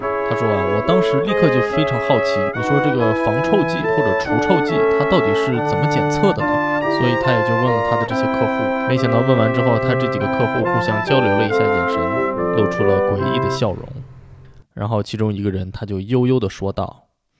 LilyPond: <<
  \new Staff \with { instrumentName = "trumpet" } { \time 4/4 \tempo 4 = 141 cis''2. dis''4 | e''2 fis''4 gis''4~ | gis''4 a''4 fis''4 e''4~ | e''4 fis''2 a''4 |
ais''4 a''4 ais''4 g''4~ | g''4 e''2. | g''4 a''4 g''4 f''4 | e''4 d''2 c''4 | }
  \new Staff \with { instrumentName = "horn" } { \time 4/4 gis'2 cis''4 c''4 | cis''2 b'2~ | b'4 cis''4 a'2~ | a'2. d''4~ |
d''8 c''4. d''4 c''4~ | c''1~ | c''2 b'4 a'4 | e'4 a'4 g'2 | }
  \new Staff \with { instrumentName = "trombone" } { \time 4/4 e'2. gis'4~ | gis'2 fis'4 e'4~ | e'2 d'4 cis'4~ | cis'4 d'2 f'4 |
g'4 f'2 e'4~ | e'4 g'2. | e'4 f'8 e'8 d'4 c'4~ | c'2 b4 e'4 | }
  \new Staff \with { instrumentName = "tuba" } { \time 4/4 cis'4. b8 a4 gis4 | cis'2 dis'4 e'4 | e4 a4 d'4 a4~ | a4 d2 d'4 |
e'4 f'4 ais4 c'4~ | c'2. c4 | c'4 f4 g4 a4~ | a8 g8 f4 g4 c4 | }
>>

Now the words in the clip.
他说啊，我当时立刻就非常好奇，你说这个防臭剂或者除臭剂，它到底是怎么检测的呢？所以他也就问了他的这些客户。没想到问完之后，他这几个客户互相交流了一下眼神，露出了诡异的笑容。然后其中一个人他就悠悠地说道